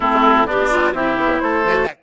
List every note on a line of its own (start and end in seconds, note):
0.00 0.46 A3
0.00 0.48 C4
0.00 0.46 E4
0.00 0.46 A4
0.46 0.93 B3
0.46 0.94 D4
0.46 0.70 G4
0.46 0.93 D5
0.70 0.94 F4
0.93 1.16 C4
0.93 1.65 E4
0.93 1.42 G4
0.93 1.39 E5
1.17 1.40 B3
1.39 1.87 A3
1.39 1.87 A4
1.39 1.87 C5
1.67 1.87 F#4